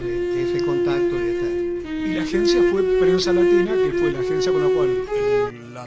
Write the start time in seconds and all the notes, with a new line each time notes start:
0.00 F4
1.84 D#4
2.31 F4
2.75 F#4
3.23 F4
3.67 F#4
3.91 F4
4.13 F#4
5.07 G#4